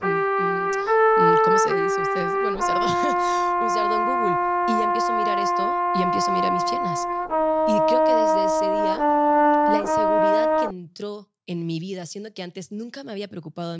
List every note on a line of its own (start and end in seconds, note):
0.02 0.86 G4
0.86 1.69 A4
1.69 2.55 G4
2.59 7.29 F4
7.29 8.98 D#4
8.98 9.83 D4
9.84 10.69 D#4